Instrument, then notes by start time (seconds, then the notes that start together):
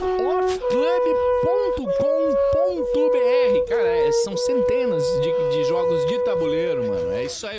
horn
0.00 F#4
0.60 B4
1.83 C#5
2.76 B4
3.68 A#4
4.31 B4